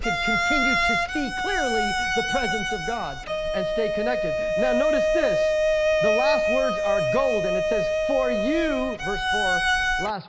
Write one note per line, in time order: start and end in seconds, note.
0.02 1.08 F5
1.08 3.26 F#5
3.27 8.98 D#5
8.98 10.07 F#5